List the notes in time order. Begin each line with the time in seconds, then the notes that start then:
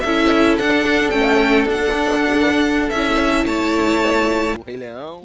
0.00 C#4 A4 E5
0.06 E4
0.58 D4 F#5
1.10 A3 C#4 G5
1.65 D4 F#5
2.90 C#4 E4 E5
3.44 A3 C#5 A5